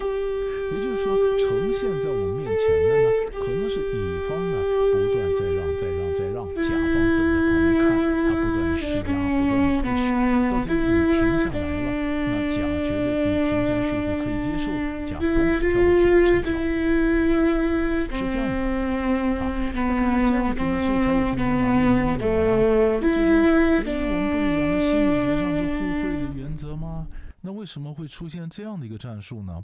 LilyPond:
\new Staff \with { instrumentName = "viola" } { \time 4/4 \tempo 4 = 73 g'2. a'4 | g'1 | e'2~ e'8. d'16 cis'4 | b4 e'4 d'2~ |
d'2~ d'8 e'8 f'4 | e'2 c'2 | b4 c'4 b4 a4 | e'4 d'2. | }